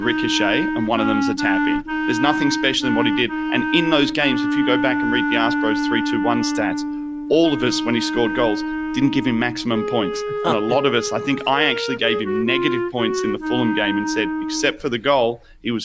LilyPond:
\new Staff \with { instrumentName = "clarinet" } { \time 4/4 \tempo 4 = 130 dis'2 cis'4 d'4 | dis'2 d'4 dis'4~ | dis'4 d'2.~ | d'1 |
dis'1~ | dis'4 gis'2.~ | gis'4 ais'4 gis'8 fis'8 f'4 | fis'4 dis'2. | }